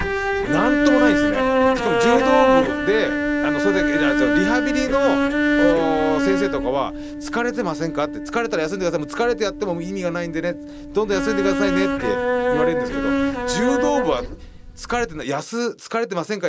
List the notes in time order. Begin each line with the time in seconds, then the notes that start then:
0.00 G4
0.46 D4
1.34 C4
1.76 A#3
2.19 C4
2.66 D4
4.90 C#4
5.31 D4
5.78 C#4
6.67 D4
11.11 C#4
12.00 B3
12.91 C#4
13.34 B3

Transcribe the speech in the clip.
なんともないんですね。しかも柔道部であのそれでリハビリの先生とかは「疲れてませんか?」って「疲れたら休んでください」もう疲れてやっても意味がないんでね。どんどん休んでくださいねって言われるんですけど柔道部は疲れてな休疲れてませんか？